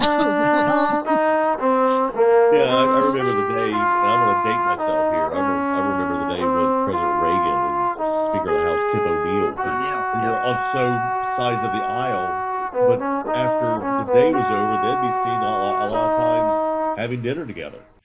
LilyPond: \new Staff \with { instrumentName = "trombone" } { \time 4/4 \tempo 4 = 113 d'2 dis'4 c'4 | ais4 c'4 g'4 f'4~ | f'4 dis'4 cis'2 | c'4 f'2 dis'4 |
gis'2 fis'2~ | fis'1 | b8 cis'8 dis'4 cis'8 b8 fis'4~ | fis'2 dis'2 | }